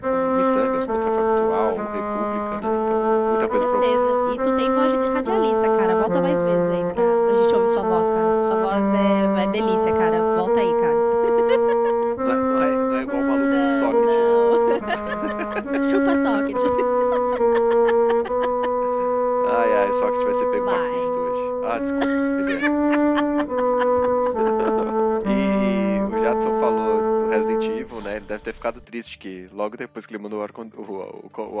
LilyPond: \new Staff \with { instrumentName = "bassoon" } { \time 4/4 \tempo 4 = 69 c'4 a4 gis4 a4 | b4 c'4 a4 f4 | ais4 a4 g4 a4 | ais2 c'4 cis'4 |
ais4 gis4 cis'4 b4 | ais4 b2.~ | b4 cis'4 d'4 b4 | a4 g4 a2 | }